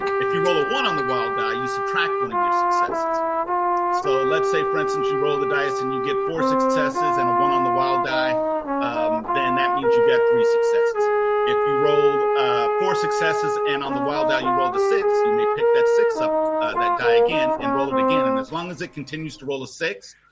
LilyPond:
\new Staff \with { instrumentName = "trombone" } { \time 4/4 \tempo 4 = 104 g'1 | f'4 e'4 f'4 g'4~ | g'2. c'4 | f'2 dis'4 cis'8 dis'8 |
f'4 ais'2 gis'4~ | gis'1 | cis'8 dis'8 f'8 g'8 gis'4 ais'4 | dis'4 f'8 ais8 dis'8 cis'8 c'4 | }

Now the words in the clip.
If you roll a one on the wild die, you subtract one of your successes. So let's say, for instance, you roll the dice and you get four successes and a one on the wild die, um, then that means you got three successes. If you rolled uh, four successes and on the wild die you rolled a six, you may pick that six up, uh, that die again, and roll it again. And as long as it continues to roll a six,